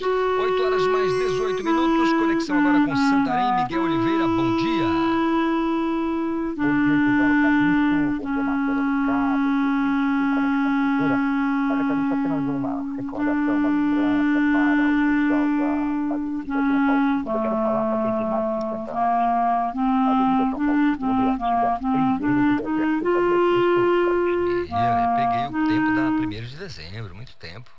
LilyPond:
\new Staff \with { instrumentName = "clarinet" } { \time 4/4 \tempo 4 = 73 fis'2 e'4 d'8 cis'8 | b8 e'2.~ e'8 | d'2 cis'2~ | cis'1 |
d'1 | cis'4 a2 ais4 | c'4 d'8 c'8 ais8 c'8 d'8 dis'8 | f'2 ais4 dis'4 | }